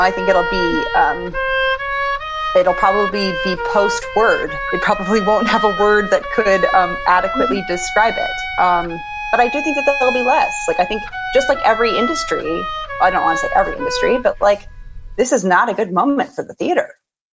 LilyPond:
\new Staff \with { instrumentName = "oboe" } { \time 4/4 \tempo 4 = 135 ais'2. c''4 | cis''4 dis''4 cis''4 c''4 | ais'4 c''4 cis''4 dis''4~ | dis''2 cis''2 |
e''4 fis''2. | gis''1~ | gis''4 fis''4 e''2 | dis''4 cis''2 b'4 | }